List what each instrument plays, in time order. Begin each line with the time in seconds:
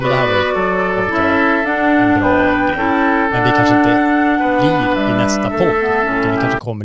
0.00 bassoon B3, clarinet F#4, oboe B4, flute D5
0.54 bassoon F#3, oboe A4
1.08 bassoon C#4, clarinet E4, flute E5
1.64 bassoon D4, clarinet D4, flute F#5
2.21 bassoon B3, oboe B4, flute G5
2.75 bassoon C#4, clarinet E4, oboe A4
3.29 clarinet D4, bassoon D4, flute F#5
4.39 bassoon B3, oboe B4
4.94 bassoon G3, flute E5
5.50 bassoon A3, oboe A4
5.79 clarinet B3
6.03 bassoon A2, clarinet C#4
6.36 oboe G4